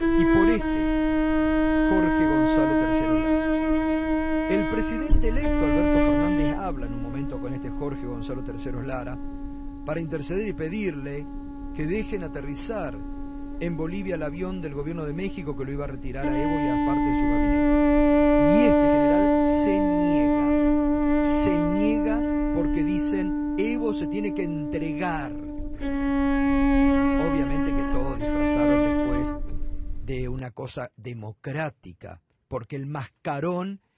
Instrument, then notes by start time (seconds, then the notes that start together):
viola
0.00 E4
0.58 D#4
5.42 D4
6.58 C#4
16.22 D4
25.79 C#4
28.18 D4